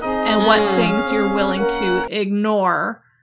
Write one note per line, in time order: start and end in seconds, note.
0.00 0.55 C4
0.00 0.52 D#4
0.00 1.58 G#4
0.00 0.51 D#5
0.51 2.08 C#4
0.51 1.04 C#4
0.51 1.54 F5
1.04 1.56 C4
1.55 2.08 A#3
1.55 2.08 A#4
1.55 2.07 F#5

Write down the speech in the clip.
and what Mm. things you're willing to ignore